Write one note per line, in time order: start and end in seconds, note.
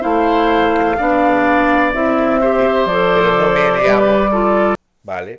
0.00 0.99 A3
0.00 0.95 E4
0.00 0.96 C5
0.00 1.92 F5
0.97 1.93 B3
0.97 1.93 D4
0.97 2.40 D5
1.92 2.85 C4
1.92 2.41 E4
1.92 2.87 E5
2.40 2.89 G4
2.40 3.82 C5
2.85 3.81 F3
2.85 3.80 A4
2.85 4.75 D5
3.80 4.27 G4
3.80 4.30 B4
3.86 4.75 G3
4.31 4.75 F4
4.31 4.75 A4